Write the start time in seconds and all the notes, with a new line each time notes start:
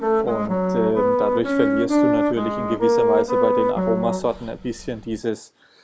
0.00 A3
0.26 G#3
0.48 F#3
0.93 B3
1.43 C#4
1.88 D4
2.35 G#3
2.79 A#3
3.27 B3
3.75 F#3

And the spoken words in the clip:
und ähm, dadurch verlierst du natürlich in gewisser Weise bei den Aromasorten ein bisschen dieses,